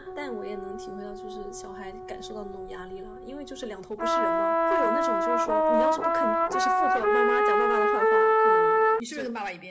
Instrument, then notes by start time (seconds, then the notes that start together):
trombone
0.00 F#4
3.99 E4
5.48 D#4
6.00 E4
6.51 F#4
7.02 G#4
7.99 A4